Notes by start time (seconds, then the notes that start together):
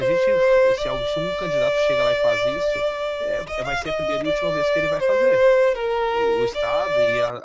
0.00 C5
0.77 D5
3.47 D#5
3.64 F5
3.85 D#5
4.24 D5
4.99 C5
5.74 A#4
6.54 D5